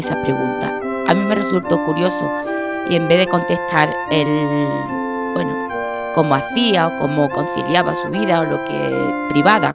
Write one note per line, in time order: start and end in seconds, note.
0.00 0.81 B3
0.00 0.83 D4
0.00 1.62 G4
0.00 0.81 G5
0.81 1.62 C4
0.81 1.62 E5
1.62 2.44 D4
1.62 2.43 F4
1.62 2.83 D5
1.62 2.45 A5
2.44 3.24 E4
2.44 3.26 G4
2.44 3.26 G5
2.83 4.05 C5
3.24 4.05 F4
3.24 6.51 F4
3.24 4.07 A5
4.06 4.87 D4
4.06 4.87 D5
4.06 4.88 A#5
4.87 5.68 C4
4.87 5.72 A4
4.87 5.69 A5
5.69 6.49 A#3
5.69 6.51 D5
5.69 7.29 G5
6.49 7.30 C4
6.49 7.29 E4
6.49 9.34 C5
7.29 8.10 F4
7.29 8.13 F4
7.29 8.10 A5
8.12 8.93 E4
8.12 8.94 E4
8.12 8.91 G5
8.91 9.71 D4
8.91 9.71 F4
8.91 9.71 F5
9.36 9.71 B4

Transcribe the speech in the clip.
esa pregunta. A mí me resultó curioso y en vez de contestar el, bueno, cómo hacía o cómo conciliaba su vida o lo que privada